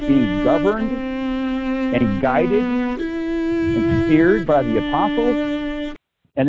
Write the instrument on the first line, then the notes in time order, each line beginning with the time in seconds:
viola
0.00 D4
0.77 C4
2.24 B3
2.98 E4
4.47 D4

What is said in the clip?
being governed and guided and steered by the apostles and